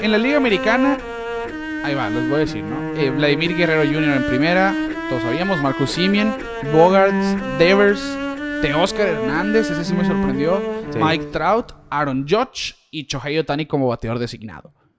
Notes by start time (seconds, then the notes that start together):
0.00 A#3
0.50 C4
0.99 A#3
1.49 D#4
2.47 D#3
3.48 D#4
3.95 D4
4.42 D#4
4.93 E4
5.41 F4
5.65 E4
5.96 D4
6.15 C4
6.41 A#3
6.65 A3
6.89 G3
7.39 C4
7.89 C#4
8.37 D4
8.87 A3
9.35 D4
9.85 G3
10.33 A3
10.82 D3